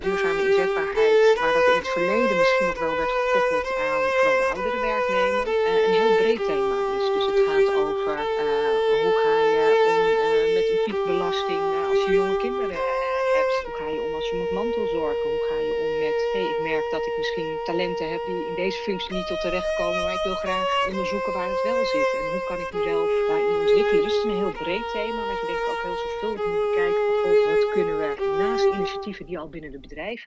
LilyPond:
\new Staff \with { instrumentName = "violin" } { \time 4/4 \tempo 4 = 66 g'4 a'8 b'8 c''4 b'4 | c''4 b'4 a'4 g'4~ | g'4 a'2. | g'2 c''4 ais'4~ |
ais'1~ | ais'4 dis''4. cis''8 c''4~ | c''4 gis'2 ais'4~ | ais'4 gis'2 g'4 | }